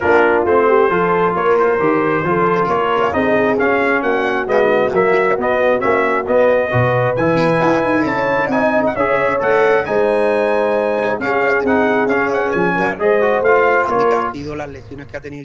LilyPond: <<
  \new Staff \with { instrumentName = "trumpet" } { \time 4/4 \tempo 4 = 134 ais'4 c''2 cis''8 c''8~ | c''2 cis''4 dis''4 | f''4 fis''4 dis''4 e''4 | dis''4 e''4 dis''2 |
gis''2 a''4 gis''8. fis''16 | e''4 fis''4 gis''2~ | gis''4 f''4 fis''4 f''8 fis''8 | gis''4 dis''4 f''4 cis''4 | }
  \new Staff \with { instrumentName = "horn" } { \time 4/4 f'4. g'8 a'4 ais'4~ | ais'4 a'4 ais'4 gis'4~ | gis'4 fis'2.~ | fis'2. b'4~ |
b'2 cis''4 dis''4 | cis''2 c''2~ | c''4 gis'2.~ | gis'8 ais'8 c''2 ais'4 | }
  \new Staff \with { instrumentName = "trombone" } { \time 4/4 d'4 c'4 f'2 | g'4 f'2 dis'4 | cis'2 b4 ais4 | b4 cis'4 b4 fis'4 |
e'2. dis'4 | gis'4 a'4 dis'2~ | dis'4 cis'4 dis'4 cis'4~ | cis'4 gis'8 fis'8 f'2 | }
  \new Staff \with { instrumentName = "tuba" } { \time 4/4 ais4 a4 f4 ais4 | dis4 f4 ais4 c'4 | cis'4 ais4 gis4 fis4 | b4 ais4 b4 b,4 |
e4 e'8 dis'8 cis'4 c'4 | cis'4 a4 gis2~ | gis4 cis'4 c'4 cis'4 | f8 fis8 gis4 a4 ais4 | }
>>